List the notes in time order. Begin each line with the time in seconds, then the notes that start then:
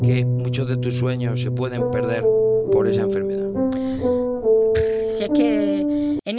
0.00 B2
1.77 B3
2.20 A3
2.66 G3
3.54 C4
4.01 B3
4.42 A3
5.28 D4